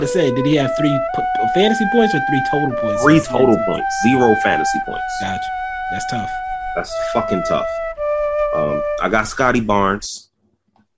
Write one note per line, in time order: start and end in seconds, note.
0.00 0.54 B4
0.55 1.08 E5
1.08 1.62 F#5
1.62 2.69 G5
2.69 3.23 D5
3.24 3.77 E5
3.77 4.84 G5
4.84 6.86 F#5
6.87 7.95 E5
7.96 9.04 D5